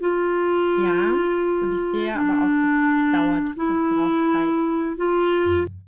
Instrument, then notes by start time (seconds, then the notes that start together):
clarinet
0.00 F4
2.13 D4
3.56 E4
4.96 F4